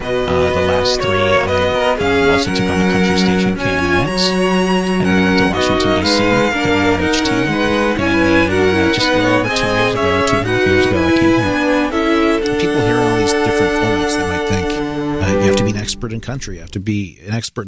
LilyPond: <<
  \new Staff \with { instrumentName = "violin" } { \time 4/4 \tempo 4 = 122 dis''2 cis''4 dis''4 | f''4 fis''2~ fis''16 gis''8.~ | gis''16 ais''2 fis''4 dis''8.~ | dis''16 f''2 fis''4.~ fis''16~ |
fis''16 gis''4 fis''2 gis''8.~ | gis''16 e''4 fis''4 gis''4.~ gis''16~ | gis''16 e''4 fis''2~ fis''8.~ | fis''2. b'4 | }
  \new Staff \with { instrumentName = "violin" } { \time 4/4 b'2 cis''4 b'8 ais'8 | gis'4 ais'2~ ais'16 cis''8.~ | cis''2~ cis''16 ais'4 fis'8.~ | fis'16 b'4 ais'2 b'8.~ |
b'16 cis''16 b'8. ais'4 b'8 cis''8 dis''8.~ | dis''16 cis''4 b'2~ b'8.~ | b'16 a'2.~ a'8.~ | a'2. g'4 | }
  \new Staff \with { instrumentName = "viola" } { \time 4/4 fis'1 | cis'2.~ cis'16 fis'8 f'16~ | f'16 fis'2 cis'4 dis'8.~ | dis'4~ dis'16 d'4 dis'4.~ dis'16~ |
dis'16 e'4 fis'8 e'8 dis'4 gis'8.~ | gis'4~ gis'16 fis'4 e'4 d'8.~ | d'16 e'4 d'2~ d'8.~ | d'1 | }
  \new Staff \with { instrumentName = "cello" } { \time 4/4 b,4 b4 ais4 b4 | cis'4 fis2~ fis16 cis'8.~ | cis'16 fis2. b8 ais16~ | ais16 gis4 ais4 dis'8 cis'8 gis8.~ |
gis16 cis'4 d'8 cis'8 b4 c'8.~ | c'16 cis'4 dis'4 e'4 b8.~ | b16 cis'4 d'2~ d'8.~ | d'2 d4 g4 | }
>>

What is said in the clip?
Uh, the last three, I um, also took on the country station KNIX. And then I went to Washington, D.C., WIHT. And then uh, just a little over two years ago, two and a half years ago, I came here. People hearing all these different formats, they might think uh, you have to be an expert in country, you have to be an expert